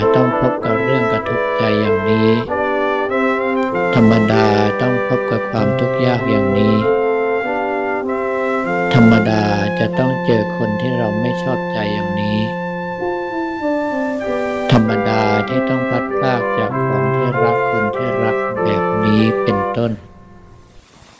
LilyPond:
<<
  \new Staff \with { instrumentName = "trumpet" } { \time 4/4 \tempo 4 = 97 a'4 e''4 d''4 c''4 | d''4 e''8 f''16 g''16 f''8 e''8 d''4~ | d''4 e''2 f''4~ | f''4 e''4 f''4 gis''4 |
a''1~ | a''2. g''4 | f''4 e''4 d''4 c''4 | f''4 e''4 d''2 | }
  \new Staff \with { instrumentName = "horn" } { \time 4/4 e'4 a'4 b'4 a'4 | g'2 a'4 b'4~ | b'4 c''4 g'4 a'4 | g'2 a'4 c''4~ |
c''1~ | c''2 d''2 | b'4 c''4 b'4 g'4 | c''2. b'4 | }
  \new Staff \with { instrumentName = "trombone" } { \time 4/4 c'8 d'8 e'2. | d'4 c'2 g'4~ | g'2 c'2 | d'4 c'2 f'4~ |
f'1~ | f'2. g'4~ | g'2~ g'8 f'8 e'4 | f'4 g'4 a'4 g'8 f'8 | }
  \new Staff \with { instrumentName = "tuba" } { \time 4/4 a8 b8 c'4 gis4 a4 | b4 c'4 f4 g4~ | g4 c4 c'8 b8 a4 | b4 c'4 f2~ |
f1~ | f4 f'8 e'8 d'8 c'8 b4 | g4 c'4 g4 c4 | a4 g4 f4 g4 | }
>>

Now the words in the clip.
ต้องพบกับเรื่องกระทบใจอย่างนี้ธรรมดาต้องพบกับความทุกข์ยากอย่างนี้ธรรมดาจะต้องเจอคนที่เราไม่ชอบใจอย่างนี้ธรรมดาที่ต้องพลัดพรากจากของที่รักคนที่รักแบบนี้เป็นต้น